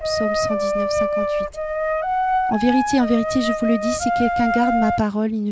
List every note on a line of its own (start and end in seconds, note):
0.00 0.49 D#5
0.49 1.49 D5
1.53 2.01 D#5
2.01 2.51 F#5
2.51 2.99 G#5
2.99 3.99 D#5
3.99 4.99 F5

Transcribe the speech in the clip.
Psaume 119, 58. En vérité, en vérité, je vous le dis, si quelqu'un garde ma parole, il ne